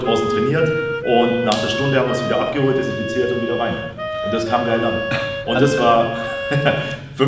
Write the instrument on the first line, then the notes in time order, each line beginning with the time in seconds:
clarinet
0.03 G#4
0.52 A#4
1.02 B4
1.52 C#5
2.04 D#5
2.54 C#5
3.96 D#5
4.45 C#5
5.45 C5
5.97 C#5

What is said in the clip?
draußen trainiert und nach der Stunde haben wir es wieder abgeholt, desinfiziert und wieder rein. Und das kam geil an. Und das war für